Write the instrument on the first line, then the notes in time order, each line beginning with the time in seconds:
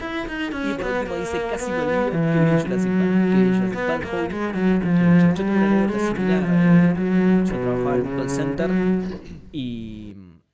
cello
0.00 E4
0.27 D#4
0.52 C#4
0.82 B3
1.06 A#3
1.59 B3
2.12 E3
2.66 F#3
3.74 B3
4.03 A#3
4.31 G#3
4.54 F#3
4.84 F3
5.35 G3
5.88 G#3
6.16 F#3
6.42 F3
6.96 F#3
7.51 B2
8.05 C#3
8.57 F#3